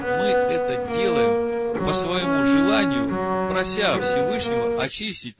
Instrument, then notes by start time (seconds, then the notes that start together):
double bass
0.00 B3
0.87 A#3
1.78 F#3
2.20 C#4
3.08 F#3
3.99 B3
4.43 A#3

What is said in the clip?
мы это делаем по своему желанию, прося Всевышнего очистить